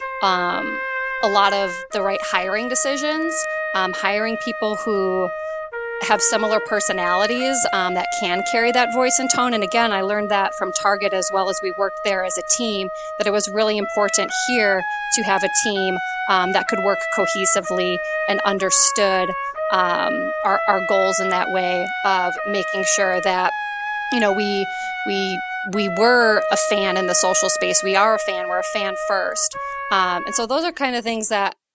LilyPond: \new Staff \with { instrumentName = "trumpet" } { \time 4/4 \tempo 4 = 63 c''2 dis''2~ | dis''2 ais'4 dis''8. f''16~ | f''2 dis''2~ | dis''2~ dis''8 e''8 fis''8 gis''8~ |
gis''8 fis''4 e''4 dis''4 cis''8~ | cis''8 dis''4 e''4 fis''4 dis''8~ | dis''8 gis''4 fis''4. e''8 dis''8~ | dis''2. cis''4 | }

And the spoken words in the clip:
um, a lot of the right hiring decisions, um, hiring people who have similar personalities um, that can carry that voice and tone. And again, I learned that from Target as well as we worked there as a team, that it was really important here to have a team um, that could work cohesively and understood um, our, our goals in that way of making sure that you know we we we were a fan in the social space. We are a fan. We're a fan first. Um, and so those are kind of things that